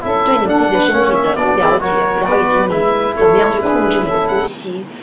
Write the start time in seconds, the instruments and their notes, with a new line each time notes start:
0.00 tuba C#4, trombone E4, saxophone A4, oboe E5
0.44 trombone D4, tuba D4, oboe F#5
0.71 saxophone B4
0.91 tuba A#3, trombone C#4, saxophone C#5
1.13 oboe E5
1.35 tuba B3, trombone D4, saxophone F#4, oboe D5
1.57 trombone E4, saxophone G#4
1.80 tuba F#3, trombone F#4, saxophone A#4, oboe C#5
2.24 tuba B3, saxophone B4, oboe D5
2.68 tuba G#3, trombone E4, oboe E5
3.15 tuba A3, saxophone A4, oboe C#5
3.61 tuba D4, saxophone G#4, oboe B4
4.01 tuba C#4, saxophone A4, oboe E5
4.27 oboe F#5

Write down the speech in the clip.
对你自己的身体的了解，然后以及你怎么样去控制你的呼吸，